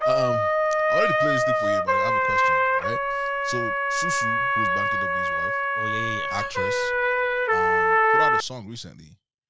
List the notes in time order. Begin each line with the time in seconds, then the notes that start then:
0.00 D#5
1.87 C5
2.82 C#5
6.55 B4
7.47 A4